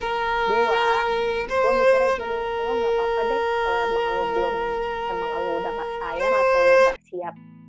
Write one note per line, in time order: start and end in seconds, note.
0.00 1.47 A#4
1.49 2.19 C5
2.19 6.19 A#4
6.19 6.92 C5